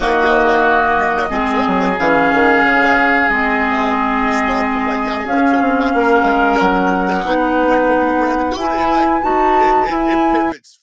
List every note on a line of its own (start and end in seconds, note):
0.00 1.30 D#3
0.00 1.30 A#3
0.00 1.29 F#4
0.00 1.99 D#5
1.29 1.63 G#3
1.29 1.95 C4
1.29 5.91 G#4
1.67 1.98 F#3
1.98 2.31 E3
1.98 3.30 C#4
1.98 3.29 F5
2.33 2.63 D#3
2.63 3.29 C#3
3.29 5.24 G#3
3.29 5.28 C4
3.29 5.26 D#5
5.24 5.57 C#4
5.24 6.59 F5
5.32 7.24 C#4
5.61 5.93 C4
5.93 6.23 A#3
5.93 7.24 A#4
6.23 6.56 G#3
6.59 7.25 F#3
6.59 8.57 F#5
7.24 8.55 B3
7.24 8.56 D#4
7.24 10.52 B4
8.55 9.21 E4
8.55 9.22 E4
8.55 9.21 G#5
9.21 9.89 D#4
9.21 9.87 F#4
9.21 9.86 A5
9.86 10.52 E4
9.86 10.52 G#5